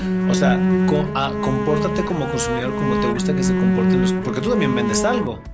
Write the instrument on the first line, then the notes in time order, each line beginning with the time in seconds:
cello
0.00 F#3
1.05 G#3
2.10 A#3
2.63 G#3
3.16 F#3
4.22 G#3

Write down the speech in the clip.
o sea, co- ah, compórtate como consumidor como te gusta que se comporten los... Porque tú también vendes algo.